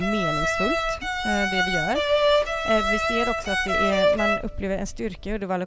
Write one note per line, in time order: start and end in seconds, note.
0.00 0.98 E5
1.01 1.94 F#5
1.94 2.43 D5
2.46 3.43 E5
3.45 3.68 F#5
3.68 3.91 E5
3.91 4.16 D5
4.18 4.42 E5